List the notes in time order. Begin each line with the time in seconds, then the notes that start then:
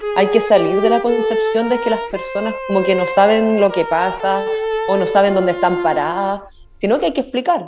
0.00 G#4
0.53 G4
1.06 A4
1.57 A#4
2.13 C5
3.68 A#4
4.19 A4
5.27 F4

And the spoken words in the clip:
hay que salir de la concepción de que las personas como que no saben lo que pasa o no saben dónde están paradas, sino que hay que explicar.